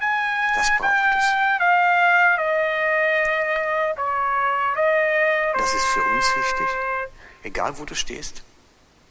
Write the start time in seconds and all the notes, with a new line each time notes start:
0.00 G#5
0.81 G5
1.59 F5
2.37 D#5
3.97 C#5
4.75 D#5
5.53 C5